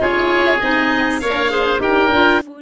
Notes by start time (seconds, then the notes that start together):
0.00 C#4 F4 G#4 C#5
0.60 C4 D#4 D#5
1.19 A#3 A#4 C#5 F5
1.50 G#4 C5
1.78 D#4 G4 A#4 G5
2.12 D4 F4